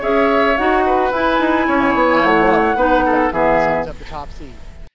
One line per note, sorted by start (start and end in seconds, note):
0.00 0.57 C#4
0.00 0.55 G#4
0.00 0.83 C#5
0.00 0.57 E5
0.57 1.11 D#4
0.57 1.12 F#4
0.57 1.12 F#5
0.86 1.67 B4
1.11 1.39 E4
1.11 2.77 E4
1.11 2.22 G#5
1.39 1.67 D#4
1.67 1.94 C#4
1.67 2.76 C#5
1.94 2.21 B3
2.22 2.75 A3
2.22 3.31 F#5
2.75 3.30 B3
2.75 3.32 D#4
2.75 3.04 B4
3.05 3.32 A4
3.31 3.86 E3
3.31 3.87 B3
3.31 3.87 G#4
3.31 3.86 E5